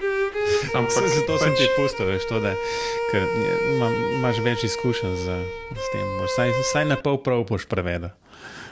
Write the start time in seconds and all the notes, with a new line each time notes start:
0.00 G4
0.33 G#4
0.67 A#4
1.27 C5
1.91 A#4
5.75 C5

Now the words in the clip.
Ampak se to pač, sem ti pustil, veš, to, da ker, ma, imaš več izkušenj z, z tem. Vsaj, vsaj na pol prav boš prevedel.